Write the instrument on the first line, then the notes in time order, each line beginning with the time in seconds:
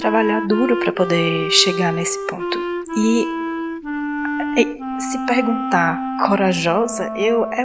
clarinet
0.00 E4
0.48 F4
0.94 G4
2.36 F4
2.86 E4
3.81 D4
4.77 C4
6.66 A3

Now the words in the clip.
trabalhar duro para poder chegar nesse ponto. E se perguntar corajosa, eu é